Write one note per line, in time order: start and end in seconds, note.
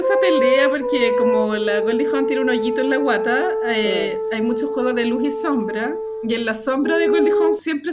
0.00 0.76 C5
0.79 1.49 B4
1.49 6.81 A4
6.82 7.58 G#4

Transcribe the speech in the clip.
esa pelea porque como la Goldie Hawn tiene un hoyito en la guata, eh, hay muchos juegos de luz y sombra. Y en la sombra de Goldie Hawn siempre